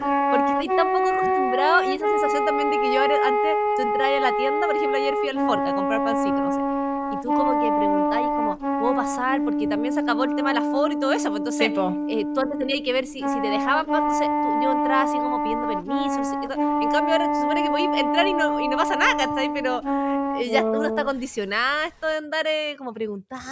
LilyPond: \new Staff \with { instrumentName = "saxophone" } { \time 4/4 \tempo 4 = 91 cis'4 fis'2 gis'4~ | gis'1 | cis'2. d'4~ | d'4 cis'4 d'2~ |
d'1 | cis'4 d'2. | cis'4 d'2.~ | d'2 cis'4 a4 | }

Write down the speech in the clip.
porque estáis tan poco acostumbrado y esa sensación también de que yo antes tú entrabas a la tienda, por ejemplo, ayer fui al Forca a comprar pancito, no sé, y tú como que preguntáis como, ¿puedo pasar? Porque también se acabó el tema de la aforo y todo eso, pues entonces Sí, po. eh, tú antes tenías que ver si, si te dejaban, entonces tú, yo entraba así como pidiendo permiso, no sé qué en cambio ahora se supone que podéis entrar y no, y no pasa nada, ¿cachai? Pero eh, ya uno está condicionada a esto de andar eh, como preguntando.